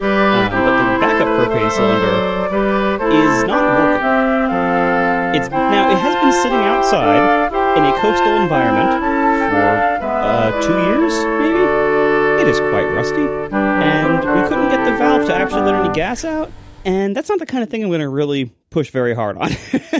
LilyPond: <<
  \new Staff \with { instrumentName = "flute" } { \time 4/4 \tempo 4 = 120 d''4 c''2 e''4 | d''2 c''4 d''4 | e''4 f''2 g''4 | a''4 g''4 f''4 g''4 |
a''4 g''4 a''8. g''16 f''4 | e''4 d''4 cis''4 d''4~ | d''2. b'4 | c''4 b'8 a'4. g'4 | }
  \new Staff \with { instrumentName = "oboe" } { \time 4/4 b'4 g'4 a'8 b'8 c''4~ | c''4 b'4 a'4 g'4~ | g'4 a'2 c''4~ | c''2 d''4 c''4~ |
c''4. ais'8 a'2 | b'2 a'2~ | a'2. g'4~ | g'8 fis'8 g'4. fis'8 d'4 | }
  \new Staff \with { instrumentName = "clarinet" } { \time 4/4 g'4 e'2 a'4~ | a'4 g'4 e'4 d'4 | c'2. e'4 | f'4 g'4 a'4 g'4 |
f'4 e'2 d'4 | b4 e'2 fis'4~ | fis'2. d'4 | c'8 d'8 e'4 d'8. c'16 b4 | }
  \new Staff \with { instrumentName = "bassoon" } { \time 4/4 g4 c4 a4. g8 | fis4 g4 a4 b4 | c'4 f2 c'4 | f'4 e'4 d'4 e'4 |
f'4 c'4 cis'4 d'4 | gis2 a4 d4~ | d2. g8 fis8 | e8 d8 c4 d4 g,4 | }
>>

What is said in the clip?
Um, but the backup propane cylinder is not working. It's now it has been sitting outside in a coastal environment for uh, two years, maybe. It is quite rusty, and we couldn't get the valve to actually let any gas out. And that's not the kind of thing I'm going to really push very hard on.